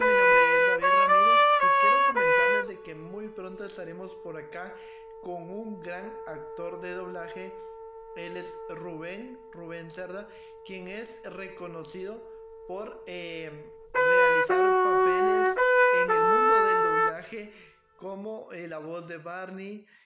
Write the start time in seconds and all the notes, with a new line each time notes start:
0.00 B4
0.81 C#5
1.07 D5
1.59 C#5
2.15 B4
2.65 A4
13.94 B4
14.49 F#4
15.56 B4
16.08 A4